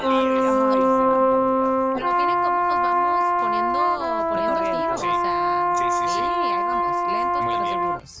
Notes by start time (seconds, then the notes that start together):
0.00 C4
2.00 F4
3.99 E4
5.00 F4